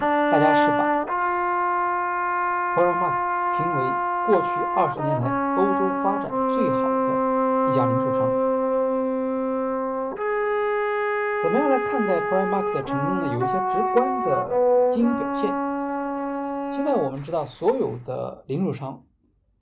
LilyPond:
\new Staff \with { instrumentName = "trombone" } { \time 4/4 \tempo 4 = 112 d'2 f'2~ | f'1~ | f'4~ f'16 dis'8 cis'2 c'16~ | c'1~ |
c'2. gis'4~ | gis'1 | cis'4 fis'2 b4 | cis'1 | }